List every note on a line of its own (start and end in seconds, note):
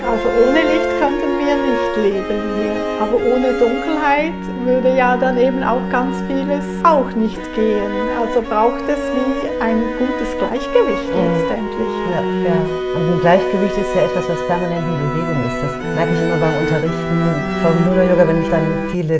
0.00 1.06 A3
0.00 2.12 F4
0.00 1.05 C5
0.00 1.07 F5
1.05 2.10 A#3
1.05 2.10 A#4
1.05 2.11 C#5
2.10 3.15 C4
2.10 3.16 D#4
2.10 4.21 G#4
2.10 3.16 D#5
3.16 7.36 C#4
3.16 4.17 C#4
3.16 4.23 F5
4.17 7.33 F#3
4.17 7.35 A#4
4.17 12.65 F#5
7.35 8.44 B3
7.35 8.41 D#4
7.35 8.40 B4
8.42 9.49 A#3
8.42 9.47 C#4
8.42 9.47 C#5
9.47 10.52 B3
9.47 10.52 D#4
9.47 10.52 B4
10.52 11.57 A#3
10.52 11.56 C#4
10.52 11.04 C#5
11.04 11.55 B4
11.55 12.12 G#3
11.55 14.72 F#4
11.55 12.61 A#4
12.13 12.65 F#3
12.65 14.74 B3
12.65 15.80 B4
12.65 14.74 D#5
14.74 15.79 B2
14.74 17.90 B3
14.74 15.80 E5
15.80 16.31 E3
15.80 16.85 A4
15.80 16.85 F#5
16.31 16.83 D#3
16.85 17.38 E3
16.85 18.95 G4
16.85 17.90 E5
17.38 17.91 F#3
17.90 18.95 G3
17.90 18.95 E4
17.90 18.95 B4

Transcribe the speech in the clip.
Also ohne Licht könnten wir nicht leben hier. Aber ohne Dunkelheit würde ja dann eben auch ganz vieles auch nicht gehen. Also braucht es wie ein gutes Gleichgewicht Mhm. letztendlich. Ja, ja. Und ein Gleichgewicht ist ja etwas, was permanent in Bewegung ist. Das merke ich immer beim Unterrichten vom Luna Yoga, wenn ich dann viele